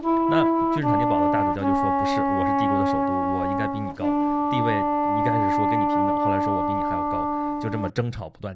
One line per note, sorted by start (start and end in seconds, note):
0.00 0.79 E4
0.79 1.56 D4
1.56 3.93 C#4
3.96 7.90 D4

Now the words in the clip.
那君士坦丁堡的大主教就说：“不是，我是帝国的首都，我应该比你高，地位应该是说跟你平等。后来说我比你还要高，就这么争吵不断。